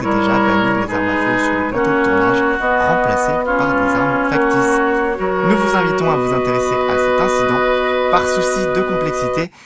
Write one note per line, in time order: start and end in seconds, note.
0.00 0.89 G3
0.00 0.86 E4
0.00 0.87 A#4
0.00 0.87 C#5
0.87 1.72 G#3
0.87 1.73 D#4
0.87 1.73 G#4
0.87 1.71 B4
1.71 2.58 A#3
1.71 2.59 C#4
1.71 3.44 F#4
1.71 2.57 C#5
2.59 4.31 B3
2.59 3.46 B3
2.59 3.45 D#5
3.44 5.14 C#4
3.44 4.30 F4
3.44 6.00 C#5
4.31 5.17 A#3
4.31 5.16 F#4
5.14 6.03 F#3
5.14 9.43 F#4
5.14 6.03 A#4
6.00 9.44 B3
6.00 9.44 B4
6.00 9.43 D#5